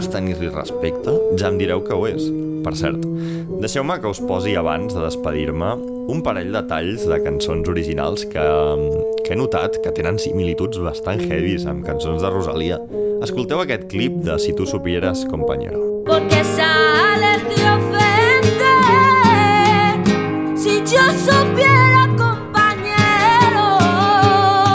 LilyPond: \new Staff \with { instrumentName = "tuba" } { \time 4/4 \tempo 4 = 86 fis4 b8 a8 gis4 dis4 | e4 fis4 b2~ | b2 gis2 | a1 |
f4 ais4. gis8 fis4 | f8 gis8 cis'8 c'8 ais8 gis8 g4 | a4 ais4 a4 g4 | f4 dis4 f4 ais,4 | }